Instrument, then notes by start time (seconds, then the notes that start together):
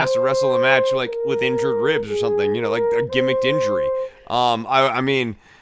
horn
0.00 C5
1.05 A#4
2.06 G#4
2.58 A#4
3.08 C5